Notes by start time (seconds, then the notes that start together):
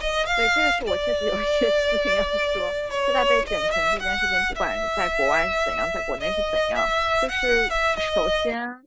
0.00 D#5
0.25 F5
0.86 D5
2.90 C#5
3.46 D#5
3.71 E5
3.99 F#5
4.55 E5
6.20 D#5
6.75 E5
7.28 F#5
7.70 E5
7.95 D#5